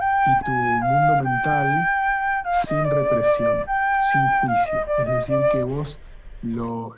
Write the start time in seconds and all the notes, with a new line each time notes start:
0.00 G5
0.42 G#5
0.81 F5
1.24 G5
2.44 F5
2.66 D#5
2.84 D5
3.66 G5
4.47 F5
4.65 D#5
4.86 D5
5.05 D#5
5.28 D5